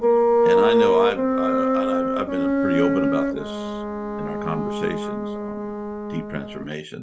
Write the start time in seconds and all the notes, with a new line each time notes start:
0.00 A#3
1.14 C4
2.25 C#4
3.34 G#3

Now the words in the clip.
And I know I've, I, have been pretty open about this in our conversations on deep transformation